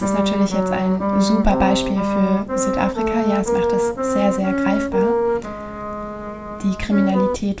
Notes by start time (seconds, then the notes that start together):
0.00 G3
0.49 F#3
0.98 G3
1.46 C3
1.95 G3
2.48 C4
2.94 A3
3.44 A#3
3.96 C4
4.41 C#4
4.91 A#3
5.43 G#3
6.89 C#4
7.12 B3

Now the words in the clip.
ist natürlich jetzt ein super Beispiel für Südafrika. Ja, es macht das sehr, sehr greifbar. Die Kriminalität